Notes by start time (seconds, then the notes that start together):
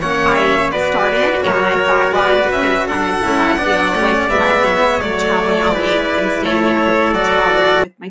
0.00 A#3 C#4 C#5 F#5
0.34 E5
0.71 B3 F#4 B4 D5
1.42 F#3 A#4 C#5
2.13 B3 B4 D5
2.51 C#4 E5
2.86 D4 A4 F#5
3.21 C#4 E4
3.57 B3 D4 D5
3.93 A3 C#4
4.29 G#3 B3 E5
4.64 C#5
5.00 F#3 A3 D5
5.71 G#3 E4 B4
6.43 A3 A4 C#5
7.11 F#3 F#4 D5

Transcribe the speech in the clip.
I started and I thought, well, I'm just going to kind of see how I feel. Like you, I'd been traveling all week and staying in a hotel room with my